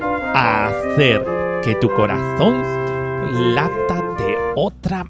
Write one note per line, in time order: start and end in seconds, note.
0.00 0.20 D4
0.00 0.21 F4
0.00 0.20 B4
0.00 0.41 F5
0.20 0.41 C4
0.20 0.41 D#4
0.20 0.41 C5
0.41 0.82 B3
0.41 0.61 D4
0.41 1.04 D5
0.41 0.62 G5
0.61 1.24 G4
0.61 0.81 F5
0.81 1.23 C4
0.81 1.23 D#5
1.07 1.67 C5
1.25 1.67 F3
1.25 1.65 G#4
1.25 1.87 D5
1.65 2.07 G3
1.65 1.86 G4
1.65 2.07 B4
1.87 2.08 F4
1.87 4.14 C5
2.07 3.32 C3
2.07 3.33 E4
2.07 3.32 G4
3.32 3.53 F3
3.32 4.56 F4
3.32 3.52 A4
3.52 3.73 G3
3.52 3.73 A#4
3.73 3.94 A3
3.73 3.95 C5
3.96 4.17 F3
3.96 4.16 A4
4.14 4.56 A#3
4.14 4.56 A#4
4.14 4.56 D5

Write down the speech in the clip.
hacer que tu corazón lata de otra